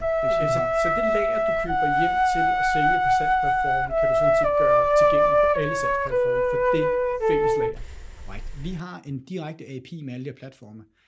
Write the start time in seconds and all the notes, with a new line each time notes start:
0.00 E5
1.66 F#5
3.88 E5
4.43 D5
5.53 C#5
6.10 B4
7.19 A4